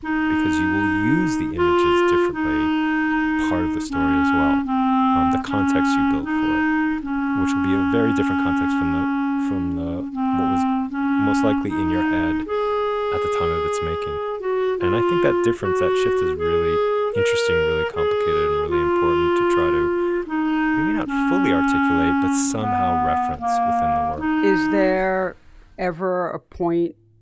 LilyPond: \new Staff \with { instrumentName = "clarinet" } { \time 4/4 \tempo 4 = 77 dis'2 f'4 dis'4~ | dis'4 cis'4 c'4 cis'4 | dis'4 cis'2.~ | cis'4 c'4 cis'4 dis'4 |
gis'2~ gis'8 fis'8 f'4 | fis'4 gis'4 ais'4 gis'4 | f'2 dis'4 cis'4~ | cis'4 b4 ais4 dis'4 | }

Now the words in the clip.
because you will use the images differently, part of the story as well. Um, the context you build for it, which will be a very different context from the from the what was most likely in your head at the time of its making. And I think that difference, that shift is really interesting, really complicated, and really important to try to maybe not fully articulate, but somehow reference within the work. Is there ever a point,